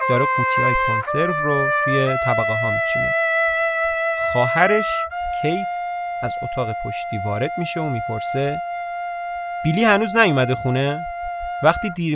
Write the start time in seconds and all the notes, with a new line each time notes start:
0.00 C5
1.06 D5
2.06 E5
5.10 F5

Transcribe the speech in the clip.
داره قوطی های کنسرو رو توی طبقه ها میچینه. خواهرش کیت از اتاق پشتی وارد میشه و می‌پرسه بیلی هنوز نیومده خونه؟ وقتی دیر